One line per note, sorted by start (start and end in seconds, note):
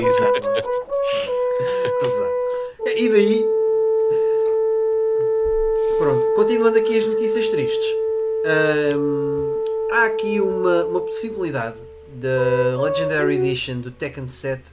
0.01 0.41 B4
0.41 0.62 C#5
0.64 0.85 B4
0.88 1.26 C#5
1.26 2.75 B4
2.79 12.34 A4
12.34 12.74 B4
12.74 13.17 C#5
13.18 13.61 F#4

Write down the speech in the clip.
Exato. Estou a. E daí. Pronto, continuando aqui as notícias tristes. Ahm, há aqui uma, uma possibilidade da Legendary Edition do Tekken 7